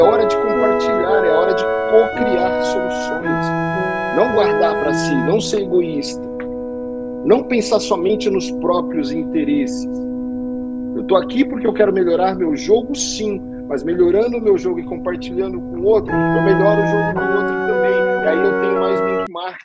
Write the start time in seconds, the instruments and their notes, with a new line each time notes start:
0.00 tuba C#4, trombone E4, horn G#4, trumpet E5
0.54 tuba B3
1.05 tuba A3, horn C#5, trumpet F#5
2.12 tuba B3, trombone D#4, horn B4
3.20 tuba E3, trombone E4, trumpet G#5
3.73 tuba F#3
4.29 tuba G#3
4.83 tuba E3
5.35 tuba B3, trombone D#4, trumpet F#5
16.07 tuba E3, trombone E4, trumpet G#5
16.60 trombone D#4
17.10 tuba F#3, trumpet F#5
17.19 trombone C#4
17.68 trombone B3
18.22 trombone C#4, horn A#4
18.75 trumpet E5